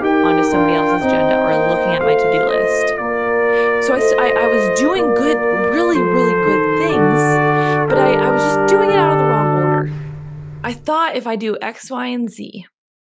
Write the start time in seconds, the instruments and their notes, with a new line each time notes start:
0.00 tuba D#4, trombone G4, horn A#4, trumpet G5
0.50 tuba D4, trombone F4
1.00 tuba C4, trombone D#4, horn C5
1.49 tuba A#3
1.99 tuba A3, trombone F4, trumpet F5
2.49 trumpet D#5
2.97 tuba A#3, horn A#4, trumpet D5
3.96 tuba A3, horn C5, trumpet D#5
4.95 tuba A#3, horn A#4, trumpet D5
5.93 tuba F3, horn A4, trumpet C5
6.41 tuba D#3
6.89 tuba D3, trombone F#4, trumpet D5
7.88 tuba G3, trombone D4, trumpet A#4
8.39 horn G4
8.87 tuba D3, trumpet A4
9.39 horn F#4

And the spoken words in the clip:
onto somebody else's agenda or looking at my to do list. So I, I, was doing good, really, really good things, but I, I was just doing it out of the wrong order. I thought if I do X, Y, and Z,